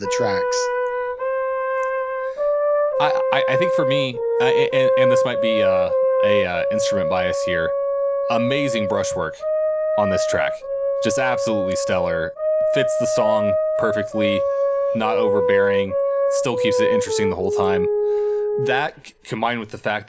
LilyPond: \new Staff \with { instrumentName = "horn" } { \time 4/4 \tempo 4 = 102 b'2 c''2 | d''4 c''2 ais'4 | c''4 cis''4 c''4 cis''4~ | cis''1 |
dis''2 cis''2~ | cis''4 dis''2. | cis''4. b'4. cis''4 | b'4 a'8 gis'2~ gis'8 | }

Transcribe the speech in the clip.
the tracks, I, I I think for me, and, and this might be uh, a uh, instrument bias here. Amazing brushwork on this track, just absolutely stellar. Fits the song perfectly, not overbearing. Still keeps it interesting the whole time. That combined with the fact